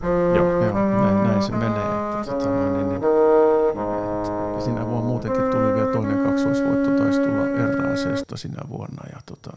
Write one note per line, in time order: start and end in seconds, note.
0.01 0.73 F3
0.73 1.48 G3
1.51 2.25 G#3
2.25 3.00 C#3
3.00 3.73 D#3
3.73 5.23 G#2
5.26 6.01 C4
6.01 8.24 C#4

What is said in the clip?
Joo. Joo näin, näin se menee, että tota noin, niin, niin, et sinä vuonna muutenkin tuli vielä toinen kaksoisvoitto, taisi tulla RACsta sinä vuonna ja tota